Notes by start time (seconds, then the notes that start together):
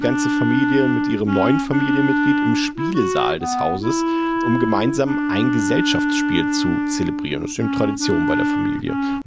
0.00 D4
1.24 C#4
1.68 D4
2.74 E4
2.92 F#4
3.37 B3
3.79 E4
5.02 D4
7.56 C#4
7.97 D4
8.83 C#4